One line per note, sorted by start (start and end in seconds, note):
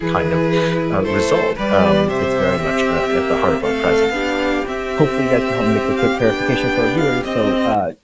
0.00 1.04 E3
0.00 1.54 E4
0.00 1.03 G#4
0.00 1.03 B4
1.03 1.55 A3
1.03 1.55 A4
1.03 1.55 C5
1.55 2.07 G3
1.55 2.60 G4
1.55 2.06 B4
1.55 2.09 D5
2.07 2.58 C3
2.07 2.57 C5
2.07 3.63 E5
2.57 3.10 C4
2.57 4.13 C4
2.57 3.61 G4
3.11 3.60 A#3
3.60 4.09 A3
3.60 4.14 A4
3.60 4.66 F5
4.09 4.61 B3
4.09 4.65 D4
4.09 7.75 G4
4.66 6.21 C4
4.66 6.19 C4
4.66 5.96 E5
5.96 6.19 F5
6.19 7.22 B3
6.19 7.23 D4
6.19 6.97 G5
6.97 7.23 F5
7.23 7.74 C4
7.23 7.75 C4
7.23 7.75 D#5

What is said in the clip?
kind of uh, result. Um, it's very much uh, at the heart of our present hopefully you guys can help me make a quick clarification for our viewers. So, uh,